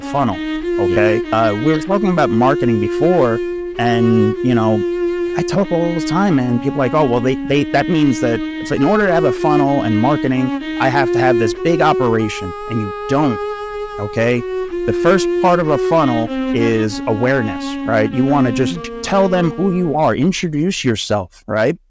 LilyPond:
\new Staff \with { instrumentName = "viola" } { \time 4/4 \tempo 4 = 96 cis'8 dis'8 f'4 dis'4 f'4~ | f'2 fis'4 f'4~ | f'4 dis'4 cis'2 | dis'2 gis'8 fis'8 f'8 dis'8~ |
dis'8 cis'8 dis'8 f'4 fis'4 gis'8~ | gis'2. fis'8 f'8~ | f'4 fis'8 dis'8 c'8 cis'16 dis'16 cis'4~ | cis'4 c'4 ais2 | }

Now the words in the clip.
funnel. Okay. Uh, we were talking about marketing before, and you know, I talk all the time, and people are like, oh, well, they, they that means that if in order to have a funnel and marketing, I have to have this big operation, and you don't. Okay. The first part of a funnel is awareness, right? You want to just tell them who you are, introduce yourself, right?